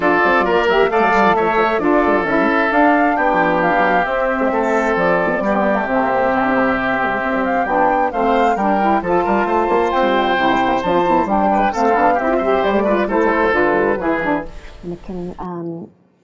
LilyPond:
<<
  \new Staff \with { instrumentName = "flute" } { \time 4/4 \tempo 4 = 133 d''4. e''8 f''4 e''4 | d''4 e''4 f''4 g''4 | f''4 e''2 d''4~ | d''4 e''2.~ |
e''8 f''8 g''4 f''4 g''4 | a''2 g''2 | a''4 g''4 f''4 e''4 | d''4 c''4 b'2 | }
  \new Staff \with { instrumentName = "oboe" } { \time 4/4 a'4 ais'4 d''4 cis''4 | a'2. g'4~ | g'2 a'2 | g'1~ |
g'2 c''4 ais'4 | a'8 ais'8 c''2.~ | c''4. b'8 a'4 g'8 c''8~ | c''8 b'8 a'2 gis'4 | }
  \new Staff \with { instrumentName = "saxophone" } { \time 4/4 f'4. g'8 a'2 | f'4 e'4 d'2~ | d'4 c'2. | b4 c'2.~ |
c'4 d'4 c'4 d'8 e'8 | f'2. e'4 | f'8 e'8 d'4 c'8 d'8 e'16 f'16 g'8~ | g'8 f'8 e'4 f'4 e'8 d'8 | }
  \new Staff \with { instrumentName = "bassoon" } { \time 4/4 d'8 c'8 ais4 a8 g8 a4 | d'4 cis'4 d'4 b4~ | b4 c'4 a4 f4 | g4 c2. |
c'4 b4 a4 g4 | f8 g8 a8 ais8 c'4 c4 | f4 g4 a8 b8 c'4 | g4 a4 d4 e4 | }
>>